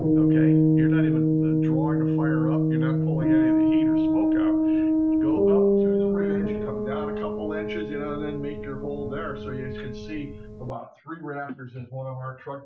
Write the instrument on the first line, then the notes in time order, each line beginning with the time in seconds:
tuba
0.00 D#3
3.20 D#4
5.36 G3
6.42 G#3